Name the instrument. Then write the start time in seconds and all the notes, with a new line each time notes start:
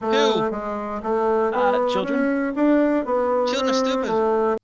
bassoon
0.01 A3
0.50 G#3
1.02 A3
1.53 B3
2.02 C#4
2.55 D4
3.05 B3
3.56 C4
4.06 A3